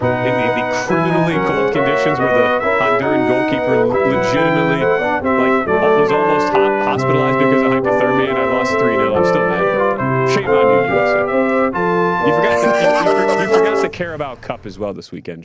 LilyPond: <<
  \new Staff \with { instrumentName = "trumpet" } { \time 4/4 \tempo 4 = 138 fis''2 gis''4 fis''4 | e''4 dis''4 e''4 fis''4~ | fis''4 e''8 fis''8 g''4 fis''4 | e''4 d''4 c''4 b'4 |
e''2 d''4 e''4~ | e''4 d''2 c''4 | f''2 e''4 a''4~ | a''4 g''4 e''2 | }
  \new Staff \with { instrumentName = "horn" } { \time 4/4 b'2. ais'8 c''8 | cis''4 b'4 ais'8 gis'8 fis'4 | b'2. c''8 d''8 | g'4 a'2 g'4~ |
g'1 | c''2 b'4 g'4 | c''4 d''4 c''4 a'4 | d''2 ais'4 a'8 g'8 | }
  \new Staff \with { instrumentName = "trombone" } { \time 4/4 dis'2 e'8 dis'8 cis'4 | fis'2 e'4 dis'4~ | dis'4 e'2~ e'8 d'8 | c'4 a4 d'2 |
c'2 d'4 c'4~ | c'4 a'4 g'8 f'8 e'4 | c'4 g'2 f'4~ | f'4. d'4. cis'4 | }
  \new Staff \with { instrumentName = "tuba" } { \time 4/4 b,4 b4 e4 fis8 gis8 | ais4 b4 cis'4 dis'4 | b8 a8 g8 fis8 e4 a8 b8 | c'4 fis2 g4 |
c4 c'4 b4 c'8 b8 | a8 g8 f4 g4 c4 | a4 b4 c'4 f4 | ais2 g4 a4 | }
>>